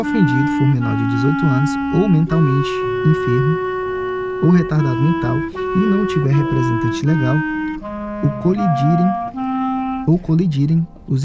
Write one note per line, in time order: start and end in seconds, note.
0.00 0.76 D4
0.77 2.27 C#4
2.27 4.74 F#4
4.75 5.51 E4
5.53 6.29 F#4
6.29 7.03 E4
7.03 7.79 D#4
7.79 8.55 G#3
8.55 9.31 A#3
9.33 10.09 C4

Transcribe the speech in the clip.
ofendido for menor de 18 anos ou mentalmente enfermo, ou retardado mental e não tiver representante legal, o colidirem ou colidirem os